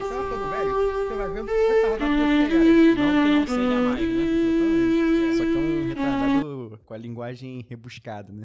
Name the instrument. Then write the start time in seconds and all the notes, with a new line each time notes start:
viola
0.00 G4
1.47 A4
1.99 D4
2.49 E4
2.96 D4
3.47 B3
3.97 E4
5.95 C#4